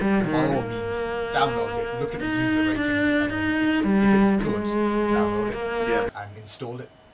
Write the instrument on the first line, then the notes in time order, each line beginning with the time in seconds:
cello
0.00 G3
0.24 D#3
0.53 A#3
2.19 D#4
2.75 D4
3.29 D#4
3.83 G3
4.43 G#3
5.52 A#3